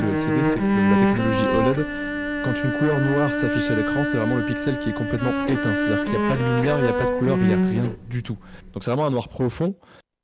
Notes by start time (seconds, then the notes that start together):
0.00 D#3
0.58 G3
1.17 C4
1.75 D4
5.18 C#4
5.54 D4
6.06 G#3
6.35 A#3
6.66 B3
7.25 F#3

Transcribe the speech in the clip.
le LCD, c'est que la technologie OLED, quand une couleur noire s'affiche à l'écran, c'est vraiment le pixel qui est complètement éteint. C'est-à-dire qu'il n'y a pas de lumière, il n'y a pas de couleur, il n'y a rien du tout. Donc c'est vraiment un noir profond.